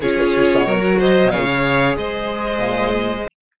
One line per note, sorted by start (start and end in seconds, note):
0.00 0.66 C#4
0.00 0.66 F4
0.00 0.65 G#4
0.00 1.00 C#5
0.65 1.32 F#3
0.65 1.32 F#4
0.65 0.98 A#4
0.98 1.30 C5
0.98 1.30 D#5
1.30 1.96 C#3
1.30 3.28 G#4
1.30 1.96 C#5
1.30 1.96 F5
1.96 3.28 G#3
1.96 3.28 C5
1.96 3.28 D#5